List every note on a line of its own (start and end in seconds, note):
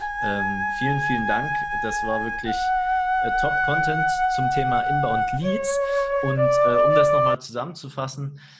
0.00 2.44 G#5
2.44 5.39 F#5
5.42 6.37 C#5
6.37 7.35 D5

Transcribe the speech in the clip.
Ähm, vielen, vielen Dank. Das war wirklich äh, Top-Content zum Thema Inbound Leads. Und äh, um das nochmal zusammenzufassen,